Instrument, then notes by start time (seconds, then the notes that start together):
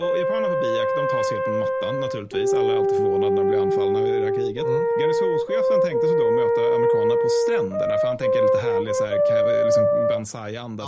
horn
0.00 C5
2.31 G4
4.56 A#4
5.47 C5
5.90 A#4
7.71 D#5
8.19 C5
8.62 A#4
8.86 C5
9.09 D5